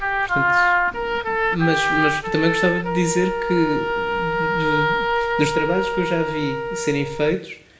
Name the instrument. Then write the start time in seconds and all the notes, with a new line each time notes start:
oboe
0.00 G4
0.28 F4
0.93 A#4
1.24 A4
1.59 G4
2.23 A4
2.84 A#4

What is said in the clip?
Portanto, mas, mas também gostava de dizer que do- dos trabalhos que eu já vi serem feitos,